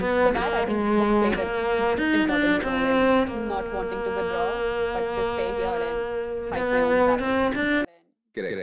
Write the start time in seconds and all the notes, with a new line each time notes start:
0.00 B3
0.37 A#3
0.67 G#3
1.35 A#3
1.97 D#4
2.28 D4
2.63 C4
3.27 A#3
6.54 B3
7.19 C4
7.54 D4